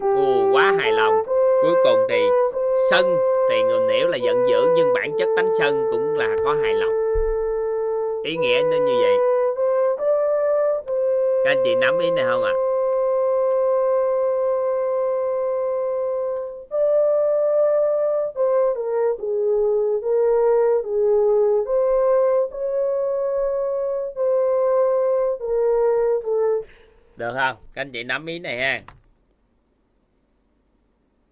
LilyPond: \new Staff \with { instrumentName = "horn" } { \time 4/4 \tempo 4 = 72 g'4 a'8 c''4 b'8 c''4~ | c''4 b'4 a'2~ | a'2 b'4. c''8 | d''4 c''2.~ |
c''1 | d''2 c''8 ais'8 gis'4 | ais'4 gis'4 c''4 cis''4~ | cis''4 c''4. ais'4 a'8 | }